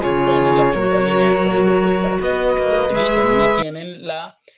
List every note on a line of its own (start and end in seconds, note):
0.00 0.73 C#3
0.00 0.72 F4
0.00 0.73 G#4
0.00 2.19 C#5
0.73 2.18 F#3
0.73 2.89 F#4
0.73 2.18 A#4
2.20 2.56 B3
2.20 3.62 B4
2.20 2.94 D#5
2.57 2.89 A#3
2.89 3.61 G#3
2.89 3.61 G#4
2.89 3.62 E5